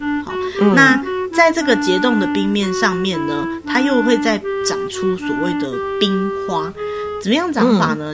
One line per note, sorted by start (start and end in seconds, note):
0.00 0.25 D4
0.26 0.52 F#4
0.52 0.77 G4
0.77 1.03 C#4
1.03 1.28 F#4
1.29 1.54 E4
1.57 2.58 D4
2.58 3.08 F#4
3.08 3.60 E4
3.63 4.40 D4
4.40 4.91 G4
4.91 5.17 F#4
5.17 5.69 D4
5.69 6.72 G4
6.74 7.23 G#4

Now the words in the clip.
好，嗯、那。在这个结冻的冰面上面呢，它又会再长出所谓的冰花。怎么样长法呢？